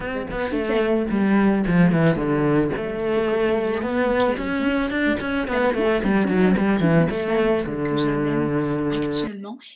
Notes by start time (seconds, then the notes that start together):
0.00 C4
0.30 B3
0.51 A3
1.10 G3
1.66 F3
1.92 E3
2.15 D3
2.76 A3
3.82 B3
4.37 C#4
4.90 D4
5.20 C#4
5.47 B3
5.74 A3
6.03 G3
6.27 F#3
6.57 G3
6.80 E3
7.10 A3
7.66 D3